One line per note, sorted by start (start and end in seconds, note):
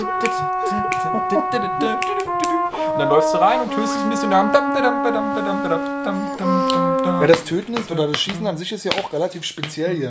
0.00 2.26 F#4
2.26 2.71 F4
2.76 3.66 D#4
3.66 6.39 C#4
6.39 7.30 C4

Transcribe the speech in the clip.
Und dann läufst du rein und tötest dich ein bisschen. Ja, das Töten ist oder das Schießen an sich ist ja auch relativ speziell hier.